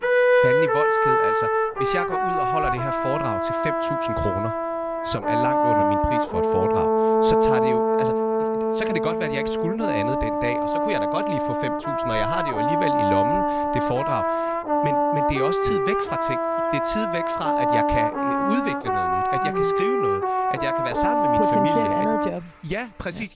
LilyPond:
\new Staff \with { instrumentName = "trombone" } { \time 4/4 \tempo 4 = 86 b'4 a'4. g'8 fis'4 | e'2.~ e'8 d'8~ | d'4 a2.~ | a2 d'2~ |
d'4 e'4 d'2 | e'4 d'4 g'4 e'4~ | e'4 d'4 cis'4 fis'4 | g'4 fis'8 e'8 d'2 | }